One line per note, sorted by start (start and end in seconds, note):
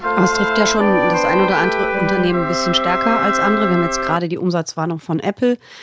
0.00 0.77 A3
0.00 0.39 F4
0.00 0.79 C5
0.00 0.76 F5
0.40 0.77 E4
0.77 1.53 B3
0.77 1.53 D4
0.77 1.14 D5
0.77 2.31 G5
1.14 1.49 C5
1.49 1.91 A3
1.49 2.25 B4
1.55 4.17 G4
1.91 2.29 G3
2.28 4.17 C4
2.28 4.17 C5
2.28 4.17 E5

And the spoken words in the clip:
Aber es trifft ja schon das ein oder andere Unternehmen ein bisschen stärker als andere. Wir haben jetzt gerade die Umsatzwarnung von Apple